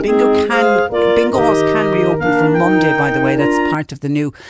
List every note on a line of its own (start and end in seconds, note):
0.00 0.86 G#3
0.00 0.47 C4
0.00 0.46 D#4
0.00 0.47 G#4
0.47 0.90 G#4
0.47 0.88 C5
0.47 0.91 F5
0.88 1.33 A#3
0.88 1.33 F4
0.88 3.75 A#4
0.88 1.31 D5
1.31 2.18 D#3
1.31 2.19 G4
1.31 2.17 D#5
2.18 2.61 A#3
2.18 2.61 D4
2.18 2.50 F5
2.52 3.37 G5
2.61 3.35 D#4
2.61 3.36 D#4
3.35 3.75 D4
3.35 3.75 F4
3.35 3.75 A#5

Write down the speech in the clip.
Bingo can bingo halls can reopen from Monday. By the way, that's part of the new